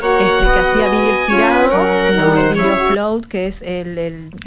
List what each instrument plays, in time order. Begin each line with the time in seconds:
0.00 bassoon A#3, saxophone F#4, viola C#5, oboe F#5
0.42 bassoon B3, viola D#5
0.84 oboe G#5
1.27 bassoon C#4, saxophone F4, viola C#5
1.49 viola B4
1.70 bassoon F#3, saxophone C#4, viola A#4, oboe F#5
2.13 bassoon D#3, saxophone D#4
2.36 viola C5
2.54 bassoon C#3, saxophone E4, viola C#5, oboe E5
2.75 saxophone F#4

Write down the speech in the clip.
Este, que hacía vidrio estirado y no el mm. vidrio float, que es el,